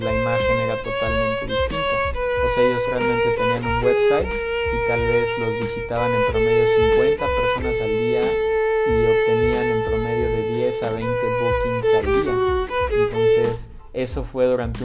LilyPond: \new Staff \with { instrumentName = "violin" } { \time 4/4 \tempo 4 = 142 c''2 cis''4. c''8 | cis''4 b'2 ais'4 | b'8 ais'8 gis'4 ais'2~ | ais'2 b'4 a'4~ |
a'4 b'4 a'2~ | a'1~ | a'2 b'2 | a'8 g'8 fis'4 b'8 gis'8 a'4 | }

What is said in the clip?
la imagen era totalmente distinta. O sea, ellos realmente tenían un website y tal vez los visitaban en promedio 50 personas al día y obtenían en promedio de 10 a 20 bookings al día. Entonces, eso fue durante